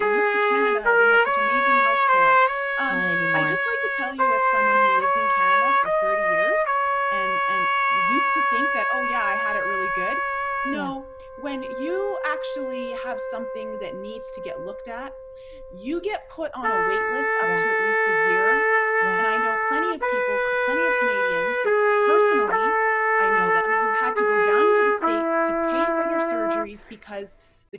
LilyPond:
\new Staff \with { instrumentName = "trumpet" } { \time 4/4 \tempo 4 = 72 gis'4 ais'8 cis''4 c''8 cis''4~ | cis''4 c''4 cis''4 dis''4 | cis''1~ | cis''4 c''2.~ |
c''1 | a'1 | b'2 gis'4 a'4~ | a'4 gis'4 e'2 | }